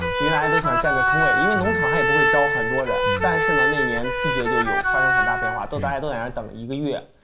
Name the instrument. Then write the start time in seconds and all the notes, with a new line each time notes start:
oboe
0.00 B4
0.41 A4
0.63 E4
0.83 F#4
1.63 A4
2.85 B4
3.19 A4
4.03 B4
4.44 A4
4.65 G4
4.82 F#4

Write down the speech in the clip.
因为大家都想占着坑位，因为农场它也不会招很多人，但是呢那年季节就有发生很大变化，都大家都在那等一个月。